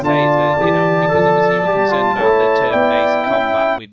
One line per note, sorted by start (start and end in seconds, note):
0.00 0.54 D3
0.00 0.57 F4
0.00 2.17 D5
0.00 2.71 A5
0.59 1.12 E3
0.59 1.08 G4
1.08 1.65 F3
1.08 1.62 A4
1.65 2.18 G3
1.65 1.90 G4
1.90 2.17 F4
2.17 2.72 A3
2.17 3.79 E4
2.17 2.70 C#5
2.70 3.26 B3
2.70 3.23 D5
2.70 3.79 G5
3.23 3.79 C#4
3.23 3.76 E5